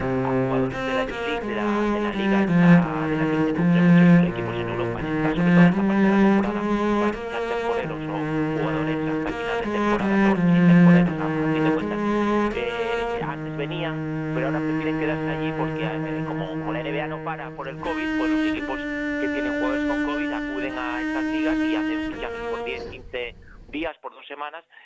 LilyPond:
\new Staff \with { instrumentName = "cello" } { \time 4/4 \tempo 4 = 84 c4 c'8 ais8 gis4 g8 f8 | dis4 f4 ais,4 dis8 f8 | g4 gis4 ais4 dis4~ | dis4 ais8 gis8 g8 f4 dis8~ |
dis8 gis4 ais4 dis4.~ | dis1~ | dis4 dis'4 d'2~ | d'4 dis'2 ais4 | }